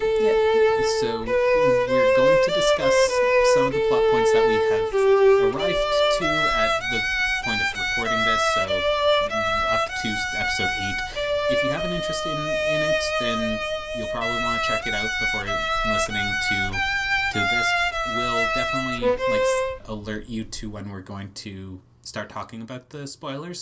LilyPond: \new Staff \with { instrumentName = "violin" } { \time 4/4 \tempo 4 = 97 a'2 b'4 c''4 | d''8 c''8 b'4 a'2 | g'4 d''4 e''4 fis''4 | g''8 fis''8 e''4 d''4 e''4 |
fis''2 d''4 dis''4~ | dis''2. e''4 | fis''4 e''4 fis''4 g''4 | f''4 e''4.~ e''16 b16 c''4 | }